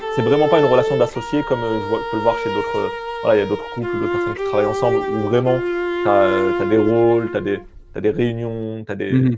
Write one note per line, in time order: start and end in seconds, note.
0.00 1.09 A4
1.14 3.81 A#4
3.81 4.35 F4
4.36 5.44 G4
5.44 7.63 F4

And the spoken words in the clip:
vraiment pas une relation d'associé comme je peux le voir chez d'autres. voilà, il y a d'autres couples ou d'autres personnes qui travaillent ensemble où vraiment, tu as, des rôles, tu as des, des réunions, tu as des,